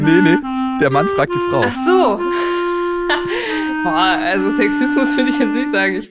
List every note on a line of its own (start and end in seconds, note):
0.01 0.41 D4
0.41 0.84 C4
0.88 1.26 G4
1.26 1.69 F4
1.72 2.15 C4
2.15 3.45 F4
3.45 4.31 D#4
4.31 6.04 D4